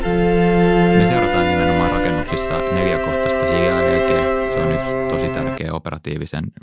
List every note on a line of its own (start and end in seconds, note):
0.00 1.14 F3
0.00 2.22 F4
0.00 1.12 A4
0.00 2.25 F5
1.13 2.25 D4
1.13 2.25 B4
2.25 4.48 C4
2.25 5.58 G4
2.25 5.58 C5
2.25 5.58 E5
4.48 5.58 C3